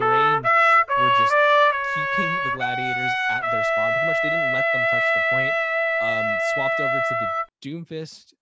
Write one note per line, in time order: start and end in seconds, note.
0.00 0.43 A4
0.43 0.86 E5
0.88 1.30 C#5
1.30 1.71 D5
1.71 2.57 C#5
2.59 3.41 F#5
3.41 7.49 E5